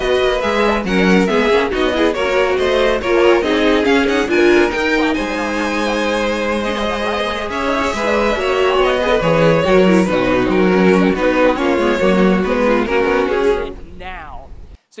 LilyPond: <<
  \new Staff \with { instrumentName = "violin" } { \time 4/4 \tempo 4 = 140 dis''4 e''4 fis''4 e''4 | dis''4 cis''4 dis''4 cis''4 | dis''4 f''8 fis''8 gis''4 g''4 | gis''2.~ gis''8 dis''8~ |
dis''4. e''2~ e''8~ | e''8 dis''4 cis''2 b'8~ | b'8 ais'4. b'4 cis''4~ | cis''4 b'4 ais'4 gis'4 | }
  \new Staff \with { instrumentName = "violin" } { \time 4/4 b'2 ais'4 gis'4 | fis'8 gis'8 ais'4 c''4 ais'4 | gis'2 ais'2 | c''1~ |
c''4. cis''4 b'4 cis''8~ | cis''4 b'4. ais'4 fis'8~ | fis'2. f'4 | fis'4. f'8 fis'2 | }
  \new Staff \with { instrumentName = "viola" } { \time 4/4 fis'4 gis'4 cis'4 b8 cis'8 | dis'8 e'8 fis'2 f'4 | dis'4 cis'8 dis'8 f'4 dis'4~ | dis'2.~ dis'8 gis'8~ |
gis'2.~ gis'8 fis'8~ | fis'4 gis'16 a'16 gis'4 fis'8 e'8 dis'8~ | dis'4 cis'4 dis'4 cis'8 b8 | ais4 b4 cis'2 | }
  \new Staff \with { instrumentName = "cello" } { \time 4/4 b8 ais8 gis4 fis4 gis8 ais8 | b4 ais4 a4 ais4 | c'4 cis'4 d'4 dis'4 | gis1~ |
gis4. cis'4 gis4 ais8~ | ais8 b4 e4 fis4 b,8~ | b,8 fis4. b4 ais8 gis8 | fis4 gis4 ais8 b8 cis'4 | }
>>